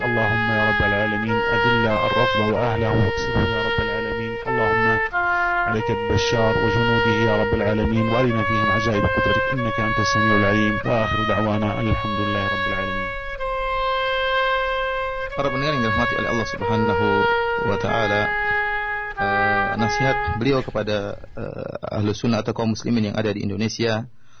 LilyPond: \new Staff \with { instrumentName = "oboe" } { \time 4/4 \tempo 4 = 94 gis'2 ais'4 c''4 | ais'2. a'4 | f'4 ais'2.~ | ais'8 c''8 cis''4 c''4 cis''4~ |
cis''4 dis''4 cis''2~ | cis''4 c''2. | cis''2 ais'2 | gis'2 g'4 gis'4 | }